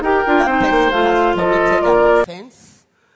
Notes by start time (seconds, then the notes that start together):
0.00 D#4 G4 A#4 G5
0.26 D4 F4
0.45 C4 D#4 C5
0.70 A#3
0.91 A3 F4 F5
1.34 F3 A4 D#5
1.81 A#3 A#4 D5